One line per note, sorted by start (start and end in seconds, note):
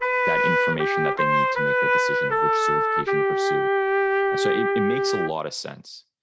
0.00 0.76 B4
0.79 1.17 G4
1.17 1.55 C5
1.55 2.30 B4
2.30 3.06 A4
3.06 5.32 G4